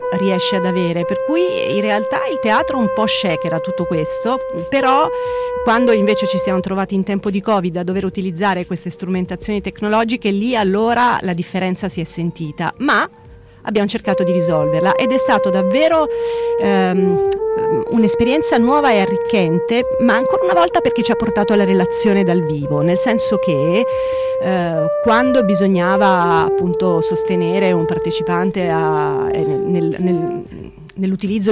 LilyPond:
\new Staff \with { instrumentName = "horn" } { \time 4/4 \tempo 4 = 63 b'4 c''2.~ | c''4 b'4 c''4 ais'4~ | ais'1~ | ais'2~ ais'8. c''4~ c''16~ |
c''8. ais'4 g'8 a'8 ais'4~ ais'16~ | ais'8. c''4 ais'2 c''16~ | c''2 d''4 c''8 g'8 | a'2 g'4. f'8 | }